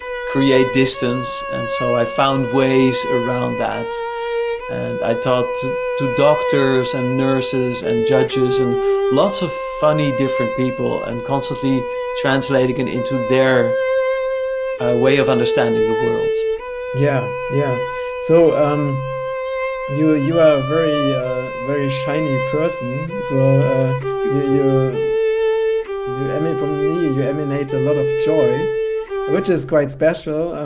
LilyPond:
\new Staff \with { instrumentName = "violin" } { \time 4/4 \tempo 4 = 65 b'4 cis''4. b'4. | ais'4 b'2.~ | b'8 a'8 g'4 c''2 | b'2 c''2 |
a'2 b'2 | c''2 d''4 c''4~ | c''4 b'4 g'4 a'4 | g'2 a'4. g'8 | }